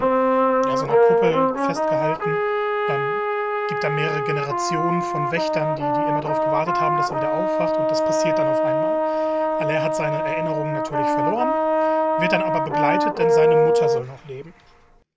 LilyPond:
\new Staff \with { instrumentName = "trombone" } { \time 4/4 \tempo 4 = 137 c'2 ais4 c'8 cis'8 | dis'4 gis'2.~ | gis'2~ gis'16 f'4.~ f'16~ | f'16 dis'4 d'4 dis'4 f'8.~ |
f'16 dis'2.~ dis'8.~ | dis'1~ | dis'4 d'4 dis'2~ | dis'4 d'4 ais2 | }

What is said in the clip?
ja, so einer Kuppel festgehalten. Ähm, gibt da mehrere Generationen von Wächtern, die, die immer darauf gewartet haben, dass er wieder aufwacht. Und das passiert dann auf einmal. Aller hat seine Erinnerungen natürlich verloren, wird dann aber begleitet, denn seine Mutter soll noch leben.